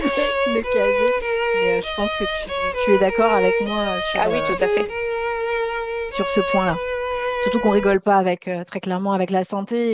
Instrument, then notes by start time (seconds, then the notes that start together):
violin
0.00 C#5
0.63 B4
1.20 A#4
1.83 D#5
2.48 C#5
2.73 B4
3.08 A#4
3.65 D#5
4.29 C#5
4.59 G#4
4.88 A#4
6.11 C#5
6.72 B4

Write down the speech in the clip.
le, caser. Mais je pense que tu, tu es d'accord avec moi sur, ah oui, tout à fait. sur ce point-là. Surtout qu'on rigole pas avec très clairement avec la santé.